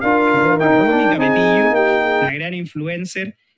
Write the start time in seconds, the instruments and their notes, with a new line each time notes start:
0.00 tuba D4, trombone F4, horn A#4, trumpet F5
0.59 trombone D#4, tuba D#4, trumpet G5
0.88 trombone D4
1.17 tuba C4, trombone D#4, horn G#4, trumpet G#5
1.70 tuba A#3, horn G4, trumpet G5
2.03 horn G#4